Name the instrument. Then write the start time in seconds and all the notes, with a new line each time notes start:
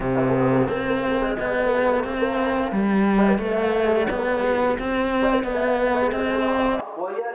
cello
0.00 C3
0.68 C4
1.39 B3
2.04 C4
2.71 G3
3.38 A3
4.09 B3
4.79 C4
5.43 B3
6.11 C4